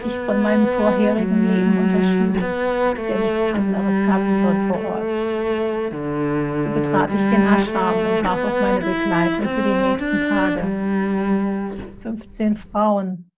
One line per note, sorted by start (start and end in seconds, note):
0.00 1.17 B3
1.17 2.34 F#3
2.41 2.96 B3
2.96 3.55 A3
3.57 4.73 G3
4.73 5.91 A3
5.91 7.08 D3
7.08 7.65 G3
7.65 8.24 A3
8.26 8.81 B3
8.81 9.40 E4
9.44 9.99 C4
9.99 10.58 D4
10.60 11.78 G3